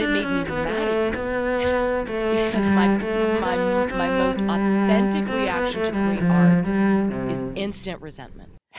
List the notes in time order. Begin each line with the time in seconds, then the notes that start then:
0.00 D4
0.22 C#4
0.48 B3
0.67 A3
1.14 B3
2.07 A3
2.54 G3
3.01 A3
3.42 B3
3.90 C4
4.35 G3
5.27 C4
5.50 B3
5.74 A3
5.93 G3
6.20 F3
6.63 G3
7.09 C3